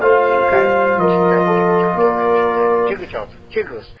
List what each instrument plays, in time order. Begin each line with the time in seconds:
0.00 tuba A3, trombone F4, horn C5, trumpet F5
0.51 tuba G3
0.97 tuba F3, horn A#4, trumpet D#5
1.46 horn A4
1.94 tuba A#3, horn A#4, trumpet D5